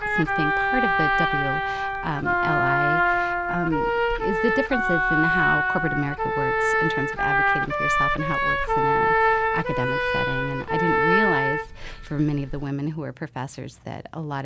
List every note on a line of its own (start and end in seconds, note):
0.00 0.25 G#4
0.25 2.23 G4
2.23 3.71 F4
3.71 4.19 A#4
4.19 4.69 A4
4.69 6.17 F#4
6.17 7.16 A4
7.16 7.66 G4
7.69 8.18 D5
8.18 8.67 C#5
8.67 9.64 A4
9.64 10.63 B4
10.68 11.67 A4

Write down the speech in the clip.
since being part of the WLI um, is the differences in how corporate America works in terms of advocating for yourself and how it works in an academic setting. And I didn't realize for many of the women who are professors that a lot